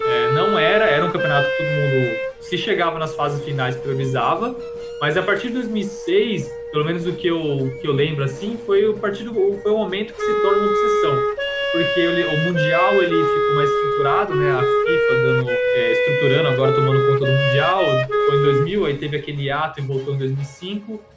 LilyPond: \new Staff \with { instrumentName = "clarinet" } { \time 4/4 \tempo 4 = 103 a'2 c''2 | ais'1~ | ais'1~ | ais'1~ |
ais'4. gis'2 cis''8~ | cis''4. c''4 gis'4.~ | gis'8 fis'8 gis'8 ais'4 b'4.~ | b'8 a'8 gis'8 cis''4 dis''8 gis'4 | }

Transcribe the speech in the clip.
É, não era, era um campeonato que todo mundo, se chegava nas fases finais, priorizava, mas a partir de 2006, pelo menos o que eu, que eu lembro assim, foi o, partido, foi o momento que se torna uma obsessão porque o Mundial ele ficou mais estruturado, né? A FIFA dando, é, estruturando, agora tomando conta do Mundial. Foi em 2000, aí teve aquele ato e voltou em 2005.